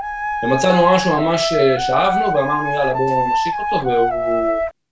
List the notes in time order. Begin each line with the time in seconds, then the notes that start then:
0.00 G#5
1.17 E5
1.76 F#5
2.34 G#5
2.93 A5
3.52 G#5
3.83 F#5
4.10 E5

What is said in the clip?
ומצאנו משהו ממש אה, שאהבנו ואמרנו יאללה בואו נשיק אותו והוא